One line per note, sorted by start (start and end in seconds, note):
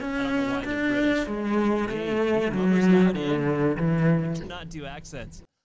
0.00 0.63 C#4
0.64 1.26 D4
1.26 1.89 G#3
1.89 2.51 A3
2.51 3.13 F#3
3.13 3.76 D3
3.77 4.40 E3